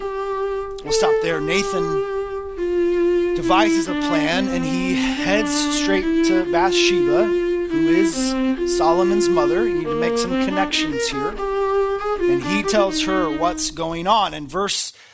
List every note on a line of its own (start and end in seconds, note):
0.00 0.82 G4
0.86 1.29 A4
1.29 2.57 G4
2.57 3.42 F4
3.42 3.85 E4
3.87 4.30 D4
4.31 5.16 C4
5.16 6.02 D4
6.02 6.44 E4
6.44 7.70 F4
7.70 8.13 E4
8.13 8.55 C4
8.57 9.85 F4
9.85 10.27 A#3
10.28 10.49 C4
10.49 10.70 D4
10.72 10.91 D#4
10.91 11.12 A#4
11.12 11.34 G#4
11.38 11.99 G4
11.99 12.19 G#4
12.19 12.41 F4
12.43 12.63 D4
12.63 12.74 G4
12.76 12.86 F4
12.86 13.72 D#4